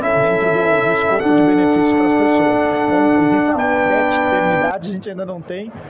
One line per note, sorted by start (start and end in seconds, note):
0.00 1.18 C#4
0.00 1.18 E4
0.00 3.55 A4
0.00 1.19 E5
1.18 4.71 D4
1.18 3.54 D4
1.18 3.54 F#5
3.54 4.71 B3
3.54 4.71 B4
3.54 4.71 G5